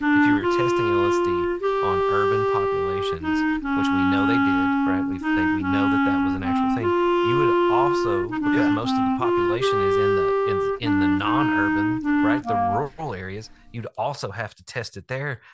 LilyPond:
\new Staff \with { instrumentName = "clarinet" } { \time 4/4 \tempo 4 = 150 d'4 f'2. | g'1 | dis'4 cis'2.~ | cis'4 dis'4 cis'2 |
c'4 f'2.~ | f'8. dis'16 d'4 c'4 f'4 | g'2. d'4 | dis'2 d'4 ais4 | }